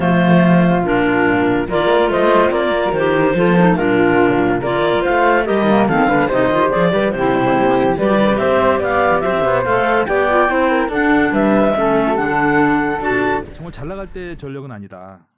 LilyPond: <<
  \new Staff \with { instrumentName = "clarinet" } { \time 4/4 \tempo 4 = 143 c''2 ais'2 | d''4 dis''4 d''4 c''4~ | c''4 ais'2 d''4 | f''4 dis''4 f''4 dis''4 |
d''4 c''2 d''4 | e''4 f''4 e''4 f''4 | g''2 fis''4 e''4~ | e''4 fis''2 a''4 | }
  \new Staff \with { instrumentName = "flute" } { \time 4/4 f'1 | ais'4 c''4 ais'2 | a'4 f'2 ais'4 | c''4 ais'4 a'8 b'8 c''4~ |
c''8 b'8 g'2 b'4 | c''4 d''4 c''2 | d''4 c''8 ais'8 a'4 b'4 | a'1 | }
  \new Staff \with { instrumentName = "clarinet" } { \time 4/4 a2 d'2 | f'2. g'4 | f'8 dis'8 d'2 f'4~ | f'4 g'8 ais8 c'8 d'8 dis'8 f'16 g'16 |
gis'8 g'8 e'2 g'4~ | g'2. a'4 | g'8 f'8 e'4 d'2 | cis'4 d'2 fis'4 | }
  \new Staff \with { instrumentName = "cello" } { \time 4/4 f2 ais,2 | ais4 a4 ais4 dis4 | f4 ais,2 ais4 | a4 g4 dis8 d8 c8 dis8 |
f8 g8 c2 g4 | c'4 b4 c'8 b8 a4 | b4 c'4 d'4 g4 | a4 d2 d'4 | }
>>